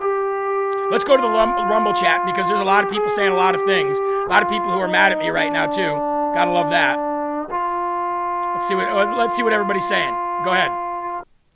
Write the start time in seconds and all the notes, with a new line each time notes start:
0.00 G4
1.08 F4
2.65 G4
2.94 G#4
3.20 G4
4.29 F4
4.82 D#4
5.34 D4
7.50 F4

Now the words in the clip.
Let's go to the Rumble chat because there's a lot of people saying a lot of things. A lot of people who are mad at me right now too. Gotta love that. Let's see what uh, let's see what everybody's saying. Go ahead.